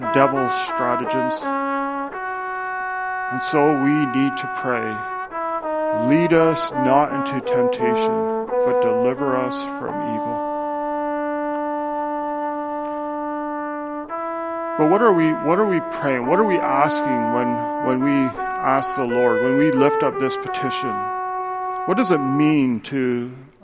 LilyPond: \new Staff \with { instrumentName = "trombone" } { \time 4/4 \tempo 4 = 85 e'8 fis'8 e'8 dis'8 cis'4 fis'4~ | fis'2.~ fis'8 e'8 | dis'4 e'8 d'8 cis'8 b8 a4 | b4 cis'4 d'2~ |
d'1 | e'2. d'4~ | d'4. e'8 fis'4 b'4 | a'8 g'8 fis'2. | }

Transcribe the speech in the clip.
devil's stratagems. And so we need to pray, lead us not into temptation, but deliver us from evil. But what are we, what are we praying? What are we asking when, when we ask the Lord, when we lift up this petition? What does it mean to